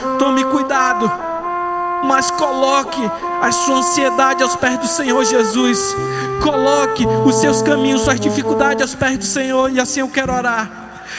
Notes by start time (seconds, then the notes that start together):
0.00 C4
0.73 F4
1.19 E4
1.42 F4
2.86 E4
3.21 F4
4.61 E4
5.06 A4
5.56 G4
6.52 A4
6.99 A3
8.16 G#3
8.40 A3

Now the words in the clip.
Tome cuidado. Mas coloque a sua ansiedade aos pés do Senhor Jesus. Coloque os seus caminhos, suas dificuldades aos pés do Senhor. E assim eu quero orar.